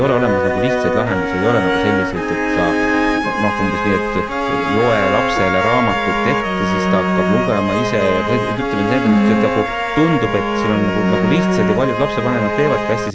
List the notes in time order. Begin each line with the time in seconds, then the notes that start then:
0.00 B3 F#4 D#5
1.05 A#3 C#4 A#4 F#5
2.14 C4 D#4 G#4 G#5
3.21 G#3 G#4 C5
4.28 C#4 C#5 F5
4.83 C4
5.33 A#3 A#4
5.93 G#3
6.43 F#3 D#5
7.51 G#3 G#4 C5
8.56 C#4 C#5 F5
9.12 C4
9.65 A#3 A#4
10.21 G#3
10.72 F#3 D#5
11.79 G#3 G#4 C5